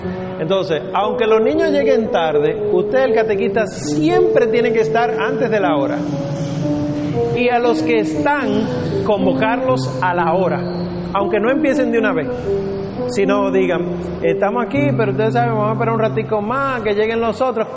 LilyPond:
\new Staff \with { instrumentName = "tuba" } { \time 4/4 \tempo 4 = 118 fis2 b8 a8 g8 a8 | b8 a8 gis4 a8 g8 fis8 d8 | a2. d'4 | cis'4 d'4 ais4 dis'4 |
d'8 c'8 b8 g8 c'4 c4 | f2 f'8 dis'8 d'8 c'8 | b8 g4 b8 c'4 f4 | g4 c2. | }